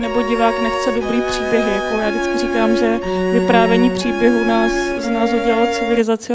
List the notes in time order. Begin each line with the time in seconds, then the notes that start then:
0.00 A#3 F#4 C#5 A#5
1.00 B3 D#5 G#5
2.02 C#4 F4 C#5
3.01 F#3 F#4 A#5
4.00 C#4 F4 G#5
5.01 A#4 F5